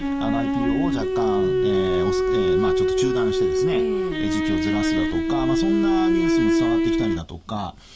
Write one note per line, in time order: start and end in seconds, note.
0.00 1.01 C#4
1.01 4.11 F#4
4.11 5.12 D#4
5.12 7.18 E4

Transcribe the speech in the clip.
うん、あの、IPO を若干、えー、えー、まあ、ちょっと中断してですね、えー、時期をずらすだとか、まあ、そんなニュースも伝わってきたりだとか、